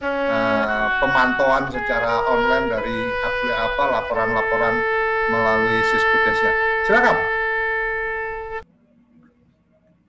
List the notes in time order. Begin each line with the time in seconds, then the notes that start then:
0.01 C#4
0.67 F#4
1.73 G#4
2.07 A#4
2.76 B4
4.14 A4